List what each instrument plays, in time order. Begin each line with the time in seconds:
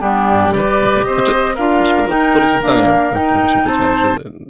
0.00 bassoon G3, clarinet B3, oboe D4, flute G4
0.50 clarinet G4, oboe B4, flute D5
1.03 bassoon C4, oboe C5, flute D#5
1.54 bassoon D4, clarinet F4, oboe A#4, flute F5
2.06 clarinet D#4, bassoon D#4, flute G5
2.61 clarinet A#3, bassoon D4, flute F5
3.14 clarinet D#4, bassoon D#4, flute G5
3.66 bassoon C4, oboe C5, flute A5